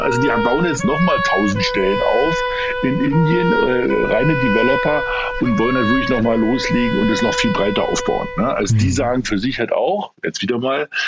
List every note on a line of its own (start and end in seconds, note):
0.00 0.78 A#4
0.79 1.54 C#5
1.54 3.10 B4
3.10 3.88 A#4
3.88 5.44 B4
5.44 6.22 C#5
6.23 8.57 B4